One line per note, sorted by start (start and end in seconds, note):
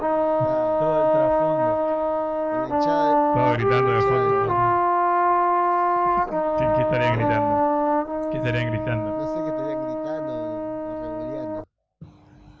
0.00 2.69 D#4
2.69 3.58 D4
3.59 4.47 G4
4.47 6.26 F4
6.27 7.17 D#4
7.18 8.06 D4
8.06 11.64 D#4